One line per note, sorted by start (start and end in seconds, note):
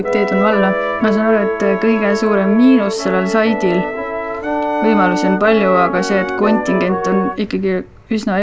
0.00 0.98 G#3
0.00 0.50 B3
0.00 1.01 B4
0.00 0.52 E5
0.52 2.96 E4
0.52 1.00 D5
1.00 3.44 A3
1.00 5.68 A4
1.00 2.96 C#5
2.96 3.44 C#4
2.96 4.42 E5
3.44 3.93 B3
3.44 3.93 D4
3.95 4.41 C#4
3.95 4.44 E4
4.41 5.39 D4
4.41 5.42 D4
4.41 5.40 F#5
5.42 5.93 A3
5.42 6.42 C#4
5.42 5.92 E5
5.68 5.92 G4
5.93 6.39 A#3
5.93 6.65 F#4
5.93 6.42 F#5
6.39 6.89 B3
6.39 6.65 D4
6.39 6.91 D5
6.65 6.88 E4
6.65 6.88 G#4
6.88 7.40 F#3
6.88 7.37 F#4
6.88 7.37 A#4
6.88 7.40 C#5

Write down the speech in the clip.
kõik teed on valla. ma saan aru, et kõige suurem miinus sellel saidil võimalusi on palju, aga see, et kontingent on ikkagi üsna